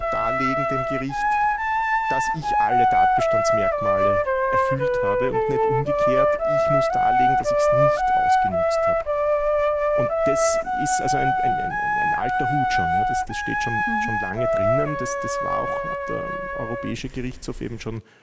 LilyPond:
\new Staff \with { instrumentName = "flute" } { \time 4/4 \tempo 4 = 113 e''2 gis''4 a''4~ | a''8 gis''8 fis''4 e''4 d''4 | c''4 b'4 a'4 d''4 | e''4 fis''4 d''4 fis''4 |
e''4 d''2 e''4 | fis''2 gis''4 fis''4~ | fis''4 gis''2 e''4 | cis''1 | }